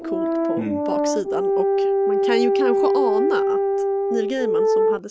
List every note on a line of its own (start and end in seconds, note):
0.00 0.62 E4
0.63 1.24 D4
1.24 4.36 G4
4.37 4.99 A4